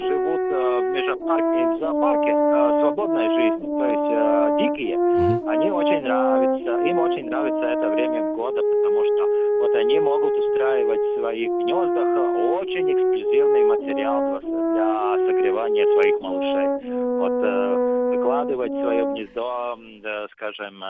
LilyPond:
\new Staff \with { instrumentName = "horn" } { \time 4/4 \tempo 4 = 100 fis'2 e'4 d'4~ | d'4 e'4 d'2 | f'4 dis'8 d'8 c'4 f'4 | dis'2 gis'2~ |
gis'2. f'4~ | f'4 fis'4 gis'4 cis'4 | e'4 fis'4 gis'4 cis'4 | b2. cis'4 | }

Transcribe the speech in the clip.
живут э, в межапарке и в зоопарке, э, свободной жизни, то есть э, дикие, угу. они очень нравятся, им очень нравится это время года, потому что вот они могут устраивать в своих гнездах очень эксклюзивный материал для, согревания своих малышей. Вот выкладывать свое гнездо, скажем,